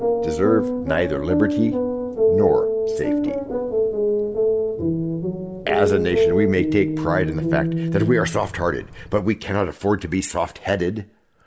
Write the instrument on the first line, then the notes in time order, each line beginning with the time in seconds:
tuba
0.00 A#3
0.42 B3
0.85 C#4
1.28 D4
1.71 B3
2.16 A3
3.03 D4
3.26 C#4
3.50 B3
3.70 A3
3.92 G#3
4.34 A3
4.79 E3
5.21 F#3
5.66 G#3
6.11 A3
6.55 D#3
7.40 E3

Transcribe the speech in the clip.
deserve neither liberty nor safety. As a nation, we may take pride in the fact that we are soft hearted, but we cannot afford to be soft headed.